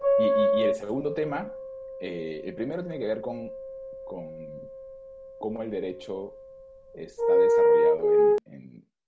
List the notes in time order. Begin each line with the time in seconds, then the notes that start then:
0.00 C#5
0.80 C5
7.18 A#4
7.99 G#4